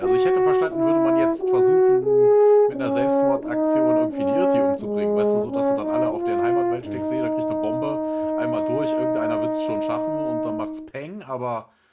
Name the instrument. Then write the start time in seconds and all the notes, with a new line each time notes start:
horn
0.02 F#4
0.70 E4
1.39 F#4
2.02 G#4
2.73 C#4
3.42 D#4
4.10 C#4
4.79 G#3
5.47 C#4
5.78 D#4
6.11 F4
6.83 D#4